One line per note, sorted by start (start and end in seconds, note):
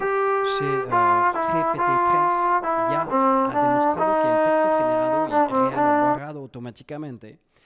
0.00 0.87 G4
0.91 1.34 F4
1.34 1.77 E4
1.77 2.62 F4
2.62 3.07 E4
3.10 3.52 C4
3.52 3.96 D4
3.98 5.30 D#4
5.30 5.49 D4
5.49 5.72 C4
5.75 6.18 D4